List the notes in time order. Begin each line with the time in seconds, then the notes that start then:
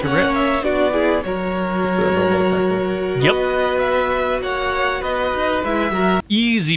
0.00 A#3 C#4 C#5 F#5
0.34 E5
0.62 B3 D4 F#4 D5
0.91 E4 G#4
1.23 F#3 F#4 A#4 C#5
3.19 B3 B4 D#5
3.79 E5
4.41 A#3 C#5 F#5
5.00 B3 B4 D#5
5.34 D#4
5.63 G#3 E4 E5
5.91 F#3 F#4 A#4